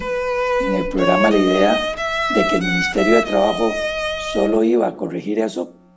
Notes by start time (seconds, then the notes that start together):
0.00 B4
0.98 C#5
1.30 D#5
1.97 E5
2.61 F#5
2.97 E5
3.24 D#5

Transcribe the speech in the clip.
en el programa la idea de que el Ministerio de Trabajo solo iba a corregir eso